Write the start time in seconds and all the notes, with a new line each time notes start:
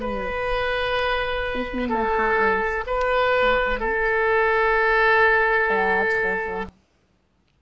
0.00 B4
1.88 A4
2.86 B4
3.79 A4